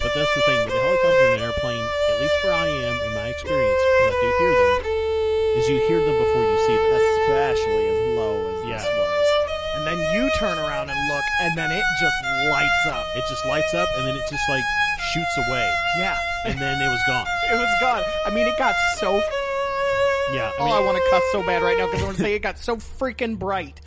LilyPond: \new Staff \with { instrumentName = "violin" } { \time 4/4 \tempo 4 = 87 d''4 c''4 d''2~ | d''4 c''4 b'4 a'4~ | a'1~ | a'8. d''4 dis''2 gis''16~ |
gis''8. fis''4 f''4 dis''4~ dis''16~ | dis''8. gis''4 f''2~ f''16 | fis''4 f''4 dis''4 f''8 dis''8 | cis''2 c''4 ais'4 | }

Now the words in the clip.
But that's the thing with a helicopter and an airplane. At least where I am in my experience, because I do hear them, is you hear them before you see them. especially as low as Yeah. this was and then you turn around and look and then it just lights up it just lights up, and then it just like shoots away, yeah and then it was gone. it was gone i mean it got so Yeah. oh, I want to cuss so bad right now because I want to say it got so freaking bright.